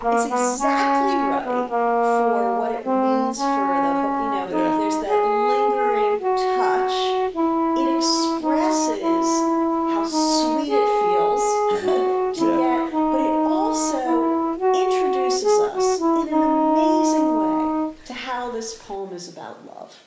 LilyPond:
\new Staff \with { instrumentName = "saxophone" } { \time 4/4 \tempo 4 = 107 ais8 b8 cis'4. b8 ais4~ | ais4 c'4 cis'2 | dis'4 gis'2 fis'4~ | fis'4 e'2 dis'4 |
e'2 dis'4 gis'4~ | gis'4 fis'4 e'4 dis'4~ | dis'4 e'4 fis'4. gis'8 | fis'8 e'8 dis'2. | }